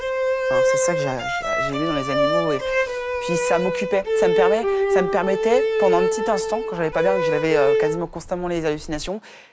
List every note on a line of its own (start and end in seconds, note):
0.00 1.15 C5
1.18 1.42 F5
1.42 1.71 E5
1.73 2.59 D5
2.60 2.87 C5
2.87 4.03 B4
4.05 4.62 A4
4.62 5.19 G4
5.19 6.92 A4
6.92 7.47 B4
7.47 8.05 A4